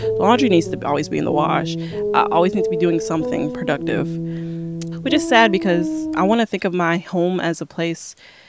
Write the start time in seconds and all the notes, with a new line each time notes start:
0.00 A3
0.31 G#3
0.63 F#3
1.27 E3
1.91 G#3
2.53 A3
3.19 B3
3.77 E3
5.08 E4
5.68 D#4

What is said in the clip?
The laundry needs to always be in the wash. I always need to be doing something productive. Which is sad because I want to think of my home as a place